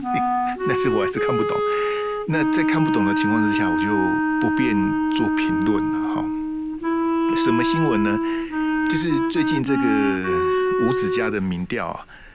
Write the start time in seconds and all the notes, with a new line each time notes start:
0.00 B3
0.56 F#4
1.13 G#4
2.26 D#4
6.80 E4
8.48 D#4
9.05 E4
9.31 D#4
9.63 C#4
10.20 F#4